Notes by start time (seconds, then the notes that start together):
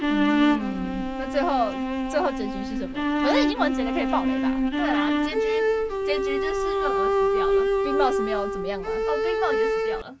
0.00 D4
0.59 C4
2.95 D4
3.55 C4
4.72 D4
5.32 A4
5.89 G4
8.83 A4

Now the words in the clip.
嗯，嗯，那最后。最后结局是什么？反正已经完结了，可以爆雷吧？对啦，结局结局就是润儿死掉了。Big Mouse 没有怎么样吗？哦，Big Mouse 也死掉了。